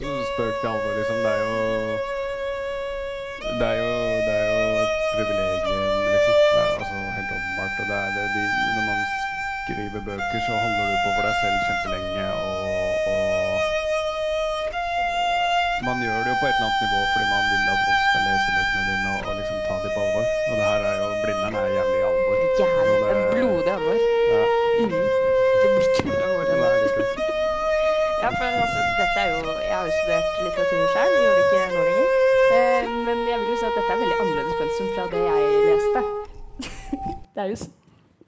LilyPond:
\new Staff \with { instrumentName = "violin" } { \time 4/4 \tempo 4 = 53 cis''2. dis''4~ | dis''4 d''4 g''2~ | g''4 f''4. dis''4.~ | dis''4 f''4 g''2~ |
g''4 dis''2 c''4~ | c''4 ais'4 c''4 cis''4 | dis''4 f''4 dis''4 cis''4 | c''4 ais'2 gis'4 | }